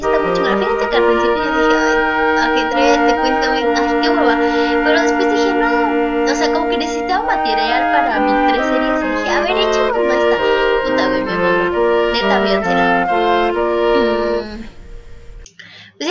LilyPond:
<<
  \new Staff \with { instrumentName = "flute" } { \time 4/4 \tempo 4 = 133 dis''2 d''4 dis''4 | g''2 f''4 g''4 | f''1~ | f''1 |
g''4 f''4 g''4 dis''4 | c''8 d''8 dis''4 d''4 c''4~ | c''2 d''4 e''4 | f''2 d''2 | }
  \new Staff \with { instrumentName = "oboe" } { \time 4/4 ais'1~ | ais'1~ | ais'1~ | ais'1~ |
ais'4 gis'4 g'2 | gis'4 c''4 ais'2~ | ais'4 a'4 ais'2 | a'4 c''4 ais'2 | }
  \new Staff \with { instrumentName = "clarinet" } { \time 4/4 g'2 f'4 dis'4~ | dis'2 d'4 dis'4 | d'1~ | d'1 |
dis'2 d'4 dis'4~ | dis'8 f'8 fis'4 f'4 g'4 | dis'4 f'2 g'4 | c'4 f'2. | }
  \new Staff \with { instrumentName = "bassoon" } { \time 4/4 dis8 f8 g8 gis8 ais4 dis4~ | dis2 ais4 dis'4 | ais1~ | ais1 |
dis'2 b4 c'4 | gis4 a4 ais4 dis4 | c4 f4 ais4 g4 | f4 a4 ais2 | }
>>